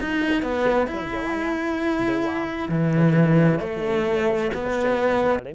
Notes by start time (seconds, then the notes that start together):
0.00 D#4
0.42 B3
0.87 E4
2.69 E3
3.60 A3
4.53 B3